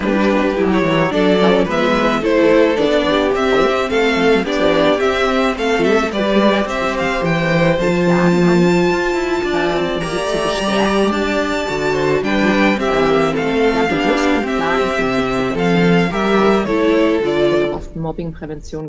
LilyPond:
<<
  \new Staff \with { instrumentName = "violin" } { \time 4/4 \tempo 4 = 108 b'4~ b'16 cis''8. d''4 e''4 | c''4 d''4 e''4 f''4 | d''4 e''4 f''8 e''8 d''4 | e''8 f''8 g''4 a''2~ |
a''2 ais''2 | a''2 g''4 e''4 | f''2 e''2 | f''4 e''4 cis''4 d''4 | }
  \new Staff \with { instrumentName = "violin" } { \time 4/4 g'2 a'4 b'4 | a'4. g'4. a'4 | g'2 a'4 b'4 | c''1~ |
c''4 d''2.~ | d''4. c''8 b'4 g'4 | a'4 g'2. | a'4 ais'4 a'2 | }
  \new Staff \with { instrumentName = "viola" } { \time 4/4 d'4 e'4 d'8 cis'8 b4 | e'4 d'4 c'2 | d'4 c'2 g'4~ | g'2 f'2~ |
f'2 g'2~ | g'4 fis'4 d'4 c'4~ | c'4 d'4 c'2~ | c'4 g'4 e'4 f'4 | }
  \new Staff \with { instrumentName = "cello" } { \time 4/4 g4 fis8 e8 fis4 gis4 | a4 b4 c'4 a4 | b4 c'4 a4 g4 | c'4 e4 f2 |
f'8 e'8 d'8 c'8 ais8 a8 g4 | d'4 d4 g4 c'8 ais8 | a4 b4 c'4 c4 | f4 g4 a4 d4 | }
>>